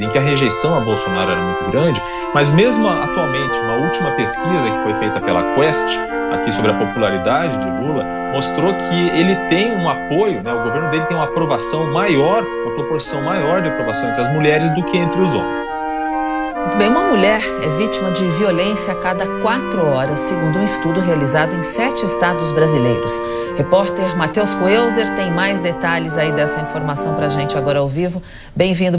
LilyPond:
<<
  \new Staff \with { instrumentName = "flute" } { \time 4/4 \tempo 4 = 69 f''4 g''4 a''2 | g''2 f''2 | e''4 f''2. | cis''2. dis''4 |
f''8 fis''8 gis''4 g''4 f''4 | dis''4 d''2 c''4~ | c''4 d''2 c''4 | ais'2 a'4 g'4 | }
  \new Staff \with { instrumentName = "oboe" } { \time 4/4 c''2. d''4~ | d''4 c''8 ais'8 a'4 g'4~ | g'4 a'2. | f'4 ais'2 gis'4~ |
gis'4 ais'4. c''8 d''4 | c''2 b'4 g'4~ | g'8 a'8 ais'2~ ais'8 a'8 | g'2 fis'4 d'4 | }
  \new Staff \with { instrumentName = "clarinet" } { \time 4/4 a'4 g'4 f'2~ | f'4 e'4 f'4 d'4 | c'1 | ais4 f'2 dis'4 |
cis'8 dis'8 f'4 dis'4 d'4 | g'4 gis'4 g'8 f'8 dis'4~ | dis'4 f'2~ f'8. dis'16 | d'4 dis'8 c'8 a8 ais16 c'16 ais4 | }
  \new Staff \with { instrumentName = "bassoon" } { \time 4/4 f'4 e'4 f'8 e'8 d'8 c'8 | ais4 c'4 d'8 a8 ais8 g8 | c'8 c8 f2. | ais2. c'4 |
cis'4 d'4 dis'4 b4 | c'4 f4 g4 c4 | c'4 ais2 f4 | g4 c4 d4 g,4 | }
>>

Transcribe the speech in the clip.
em que a rejeição a Bolsonaro era muito grande, mas mesmo atualmente, uma última pesquisa que foi feita pela Quest, aqui sobre a popularidade de Lula, mostrou que ele tem um apoio, né, o governo dele tem uma aprovação maior, uma proporção maior de aprovação entre as mulheres do que entre os homens. Muito bem, uma mulher é vítima de violência a cada quatro horas, segundo um estudo realizado em sete estados brasileiros. Repórter Matheus Coelzer tem mais detalhes aí dessa informação para a gente agora ao vivo. Bem-vindo,